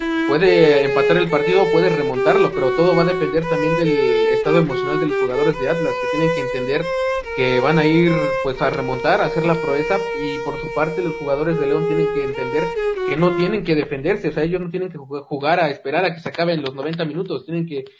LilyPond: \new Staff \with { instrumentName = "violin" } { \time 4/4 \tempo 4 = 141 e'4 a'4 gis'4 a'4~ | a'4 g'4 fis'2 | b'4 a'4. g'8 fis'4 | g'8 a'8 b'2. |
c''4 ais'2 c''4 | ais'1~ | ais'2. gis'4~ | gis'4 ais'4 gis'8 fis'8 f'4 | }